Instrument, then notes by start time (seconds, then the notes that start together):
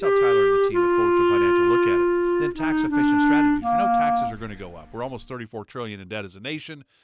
clarinet
0.00 G4
0.71 F4
2.54 D#4
2.88 D4
3.60 A#3